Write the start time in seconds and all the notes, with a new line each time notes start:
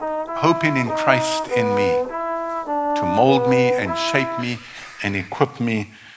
0.00 D#4
0.27 E4
0.88 D#4
1.49 B3
2.09 E4
2.65 D4
3.25 B3
3.86 E4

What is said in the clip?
hoping in Christ in me to mold me and shape me and equip me